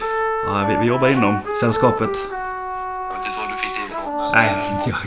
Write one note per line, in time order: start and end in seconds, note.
0.00 0.57 A4
0.59 0.87 D4
0.87 1.15 E4
1.15 1.44 F#4
1.44 1.72 G#4
1.72 2.00 A4
2.03 2.30 G4
2.30 3.89 F#4
3.90 4.04 E4
4.04 4.90 D4